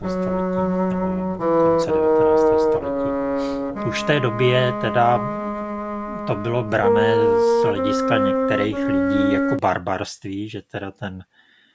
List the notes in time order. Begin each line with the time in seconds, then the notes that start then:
0.03 F#3
1.38 E3
1.87 D#3
2.80 C#3
3.75 G#3
6.81 A#3
7.74 C4
8.71 C#4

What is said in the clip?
století, nebo konce 19. století. Už v té době teda to bylo brané z hlediska některých lidí jako barbarství, že teda ten